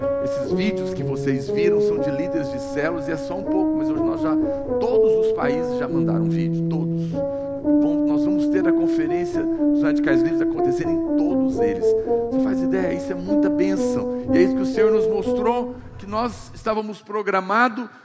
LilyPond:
\new Staff \with { instrumentName = "tuba" } { \time 4/4 \tempo 4 = 122 cis'4 fis4 cis4 gis4 | cis'2. dis'4 | e'8 dis'8 cis'8 b8 a4 b4 | e2~ e8 cis'4 d'8~ |
d'4. e'4 f'8 e'8 d'8~ | d'8 e'4 f'8 e'8 d'8 c'8 ais8 | a8 ais8 c'4 cis'4 d'4 | b4 c'4 a4 b4 | }